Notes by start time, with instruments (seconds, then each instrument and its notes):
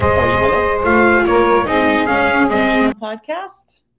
0.00 double bass G#3, viola G#4, saxophone C5, trumpet D#5
0.83 double bass A3, viola F4, trumpet F5
1.25 double bass A#3, saxophone A#4, trumpet C#5
1.65 double bass C4, viola D#4, saxophone G#4, trumpet D#5
2.06 viola C#4, double bass C#4, trumpet F5
2.49 double bass G#3, viola C4, trumpet D#5